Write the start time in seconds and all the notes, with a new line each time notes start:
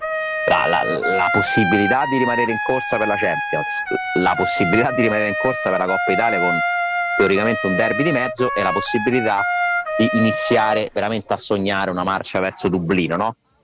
0.00 D#5
1.01 F5
1.46 G5
1.99 A#5
2.48 G#5
3.86 F#5
4.35 F5
4.87 D#5
5.86 F5
7.35 D#5
8.38 C#5
8.85 G#5
9.11 F#5
9.36 F5
9.85 D#5